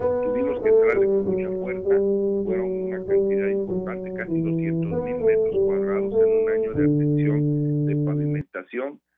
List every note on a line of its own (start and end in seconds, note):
0.00 0.61 B3
0.62 0.93 A3
0.94 1.24 G3
1.25 1.84 F#3
1.84 2.45 G3
2.45 3.06 F#3
3.07 3.68 G3
3.68 4.27 F#3
4.27 4.88 E3
4.91 5.20 B3
5.20 5.51 A3
5.52 6.11 G3
6.11 6.72 A3
6.74 8.41 D3